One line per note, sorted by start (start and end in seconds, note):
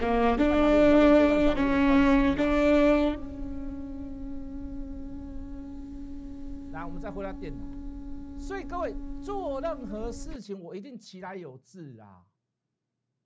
0.00 0.38 A#3
0.38 1.56 D4
1.56 2.35 C#4
2.37 3.15 D4
3.15 10.35 C#4